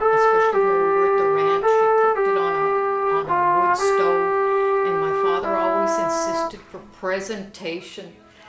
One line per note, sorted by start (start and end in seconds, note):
0.00 0.53 A4
0.53 1.62 G4
1.62 2.15 A4
2.15 3.24 G4
3.29 3.79 F4
3.79 5.42 G4
5.44 6.53 E4